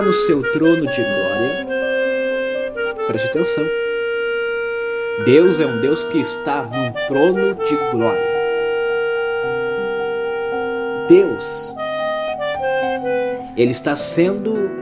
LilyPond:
\new Staff \with { instrumentName = "clarinet" } { \time 4/4 \tempo 4 = 143 gis'4 ais'8 c''8 cis''2 | c''2~ c''8 ais'8 a'8 c''8 | ais'1~ | ais'1 |
dis''8 d''8 c''8 ais'8 a'4 ais'4~ | ais'1~ | ais'1 | dis''4. d''8 c''4 b'4 | }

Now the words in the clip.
no seu trono de glória Preste atenção. Deus é um Deus que está num trono de glória. Deus, ele está sendo